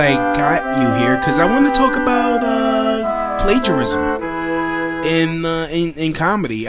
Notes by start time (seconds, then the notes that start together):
0.00 B3 D4 G4 F5
0.61 C4 E5
0.89 D5
1.19 B3 D4 G5
1.55 C4
1.84 D4
2.12 F5
2.39 C4 E5
3.00 G#3 B3 E4
3.28 D5
3.61 A3 C4 C5
3.86 D4 F#4
4.16 E3 E4 G#4 B4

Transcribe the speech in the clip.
I got you here because I want to talk about uh, plagiarism in uh, in in comedy.